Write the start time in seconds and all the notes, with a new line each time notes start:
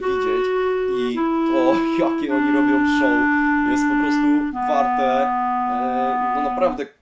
0.00 F#4
1.13 E4
2.26 D4
4.52 B3